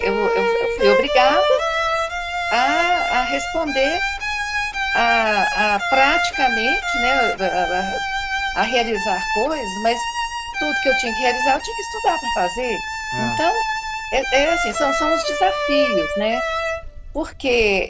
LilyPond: \new Staff \with { instrumentName = "violin" } { \time 4/4 \tempo 4 = 114 ais'4. c''8 d''4 e''4 | f''2. g''4 | gis''4 g''4 gis''4 f''4 | g''4 f''4 g''2~ |
g''4 a''4 ais''2 | g''4 a''4 ais''2 | a''2. g''8 f''8 | e''4 d''2 e''4 | }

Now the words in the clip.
eu, eu, eu fui obrigada a, a responder a, a praticamente, né, a, a- realizar coisas, mas tudo que eu tinha que realizar, eu tinha que estudar para fazer. É. Então, é, é assim, são, são os desafios, né? Porque